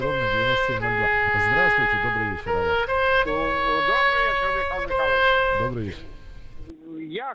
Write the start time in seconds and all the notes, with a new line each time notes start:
0.00 C5
0.80 G#4
2.46 A#4
2.87 C5
3.25 C#5
4.89 C5